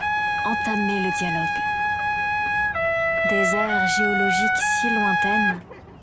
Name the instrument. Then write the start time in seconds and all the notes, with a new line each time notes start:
trumpet
0.00 G#5
2.74 E5
3.68 F#5
4.60 G#5